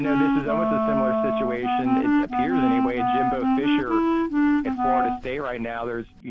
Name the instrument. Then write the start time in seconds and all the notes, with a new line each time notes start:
clarinet
0.00 C#4
0.44 A3
1.60 B3
1.82 C4
2.01 D4
2.28 B3
2.46 C4
2.94 B3
3.38 C4
3.59 D4
3.87 E4
4.29 D4
4.62 C4
4.74 B3